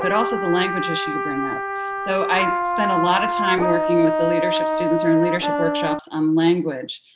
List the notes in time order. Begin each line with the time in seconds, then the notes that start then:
0.00 G4
2.38 F4
3.60 D#4
5.41 D4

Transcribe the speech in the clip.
but also the language issue you bring up. So I spent a lot of time working with the leadership students or in leadership workshops on language